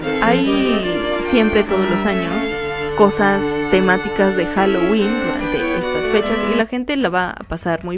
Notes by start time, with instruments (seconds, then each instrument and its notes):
0.00 cello D#3, viola C4, violin A4 F5
0.24 cello F3
0.43 cello G3, viola A#3, violin G4 D#5
0.62 cello A3, viola C4
0.81 cello A#3, viola D4, violin F4 D5
1.24 violin G5
1.45 cello A3
1.65 cello G3, violin A#4 E5
2.09 cello A3, viola C#4, violin A4
2.29 violin F5
2.49 cello D3, viola D4
2.91 violin F#5
4.16 cello D4
4.56 cello C#4, viola E4, violin E5
4.98 cello C4, viola D4, violin F#5
5.38 cello B3, violin B4 G5
5.59 viola E4, violin C#5
5.80 viola F#4, violin D5 F#5
6.02 cello A3
6.21 cello G#3, viola B3, violin E5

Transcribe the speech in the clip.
hay siempre todos los años cosas temáticas de Halloween durante estas fechas y la gente la va a pasar muy